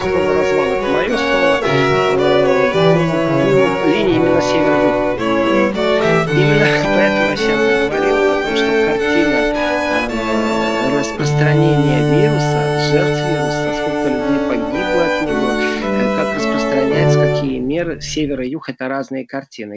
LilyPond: <<
  \new Staff \with { instrumentName = "violin" } { \time 4/4 \tempo 4 = 110 cis''2 fis''4 e''4 | d''8 cis''8 d''8 cis''2 b'8~ | b'4. cis''4 d''8 e''8 fis''8~ | fis''8 g''4 fis''4 g''4.~ |
g''8 fis''4 gis''4 a''4.~ | a''8 fis''2.~ fis''8~ | fis''2. g''4 | fis''4 e''2 d''4 | }
  \new Staff \with { instrumentName = "violin" } { \time 4/4 ais'4. b'8 cis''4 ais'4 | b'2~ b'8 ais'4 fis'8~ | fis'4. e'4 fis'8 g'8 a'8~ | a'8 b'4 a'4 g'4 a'8~ |
a'4. b'4 cis''4.~ | cis''8 a'2.~ a'8~ | a'2. b'4 | fis'4 b'4 a'2 | }
  \new Staff \with { instrumentName = "horn" } { \time 4/4 fis'2 cis'4 fis'4~ | fis'4 g'8 e'4 cis'8 fis'16 e'16 d'8~ | d'4. cis'8 b8 a4 d'8~ | d'4. cis'4 d'4 a8~ |
a8 d'2 e'4.~ | e'8 d'2.~ d'8~ | d'1~ | d'2 cis'4 fis'4 | }
  \new Staff \with { instrumentName = "double bass" } { \time 4/4 fis4. gis8 ais4 cis8 fis8 | b4 e4 cis8 fis4 b,8~ | b,8 b4 a8 g8 fis8 e8 d8~ | d8 g4 a4 b4 cis'8~ |
cis'8 d'4 b4 a4.~ | a8 d2.~ d8~ | d4 d'4 cis'4 b4 | a4 g4 a4 d4 | }
>>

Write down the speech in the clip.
Слово «развал»— это мое слово. Э, по линии именно север-юг. Именно поэтому я сейчас заговорил о том, что картина э, распространения вируса, жертв вируса, сколько людей погибло от него, э, как распространяется, какие меры, север и юг– это разные картины.